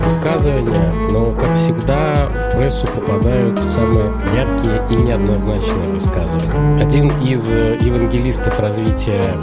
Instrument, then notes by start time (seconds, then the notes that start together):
double bass
0.00 E3
0.26 F#3
0.44 G#3
0.69 E3
0.90 A3
1.42 E3
1.87 F#3
2.30 B3
3.03 A3
3.26 G3
3.73 A3
4.21 D4
4.43 C#4
4.64 B3
4.88 A3
5.10 G3
5.61 A3
5.81 G3
6.04 F#3
6.27 E3
6.52 D3
7.47 D4
7.89 C4
8.38 B3
8.83 C4
9.10 A#3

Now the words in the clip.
высказывания, но, как всегда, в прессу попадают самые яркие и неоднозначные высказывания. Один из евангелистов развития